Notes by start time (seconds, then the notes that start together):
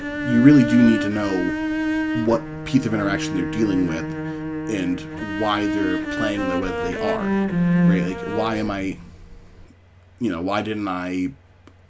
0.00 D4
1.11 D#4
2.33 D#3
5.17 D#4
6.04 D4
6.36 C4
6.63 A#3
6.95 A3
7.19 G3
7.51 F3
8.07 A#3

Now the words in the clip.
You really do need to know what piece of interaction they're dealing with and why they're playing the way that they are, right? Like, why am I, you know, why didn't I